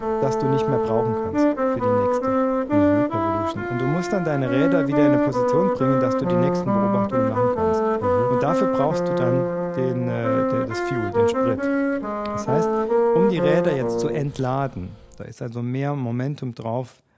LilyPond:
\new Staff \with { instrumentName = "bassoon" } { \time 4/4 \tempo 4 = 135 a2. d'8 c'8 | b4 c'4 d'4 e'4 | f'2 cis'4 d'4 | b4 c'4 f4 g4 |
c'8 b8 a4 b4 c'4 | f2. c'4 | f'4 ais8 c'8 cis'4 gis4 | a4 ais4 f4 ais,4 | }